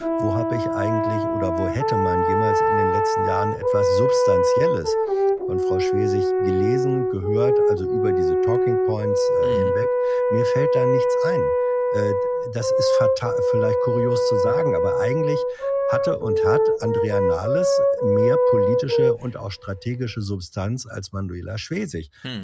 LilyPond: \new Staff \with { instrumentName = "horn" } { \time 4/4 \tempo 4 = 100 e'2. a'4~ | a'2 b'2 | a'8 g'8 fis'2. | gis'4 fis'2 b'4~ |
b'1~ | b'4 c''4 b'2~ | b'2 cis''4 a'4 | ais'8 b'8 cis''4 b'4. ais'8 | }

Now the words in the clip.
wo habe ich eigentlich oder wo hätte man jemals in den letzten Jahren etwas Substanzielles von Frau Schwesig gelesen, gehört, also über diese Talking Points äh, mhm. hinweg. Mir fällt da nichts ein. Äh, das ist fatal, vielleicht kurios zu sagen, aber eigentlich hatte und hat Andrea Nahles mehr politische und auch strategische Substanz als Manuela Schwesig, hm.